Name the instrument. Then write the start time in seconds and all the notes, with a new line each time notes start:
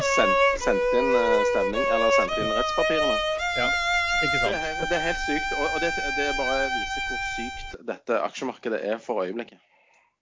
violin
0.00 C#5
0.60 B4
1.73 C#5
2.28 D#5
3.38 F5
4.51 G5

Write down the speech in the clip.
Sendt, sendt inn eh, stevning, eller sendt inn rettspapirene. Ja, ikke Det er, helt- det er helt sykt. Og, og det, det bare viser hvor sykt dette aksjemarkedet er for øyeblikket.